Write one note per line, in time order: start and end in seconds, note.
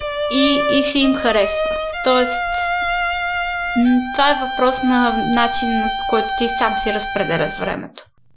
0.00 0.96 D5
1.00 1.93 D#5
1.93 3.84 F5
3.84 7.71 G5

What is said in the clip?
и, и си им харесва. Тоест, това е въпрос на начин, по който ти сам си разпределяш времето.